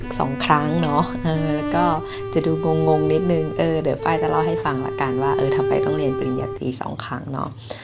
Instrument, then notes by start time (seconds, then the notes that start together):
viola
0.01 B3
1.34 D4
1.96 G4
3.98 A4
4.63 G4